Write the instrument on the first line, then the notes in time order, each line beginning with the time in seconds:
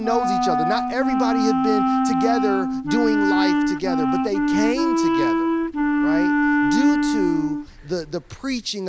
clarinet
0.00 B3
0.95 C4
2.84 D4
3.81 C4
4.30 D4
4.74 E4
5.73 D4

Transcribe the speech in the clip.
knows each other. Not everybody have been together doing life together, but they came together right? Due to the, the preaching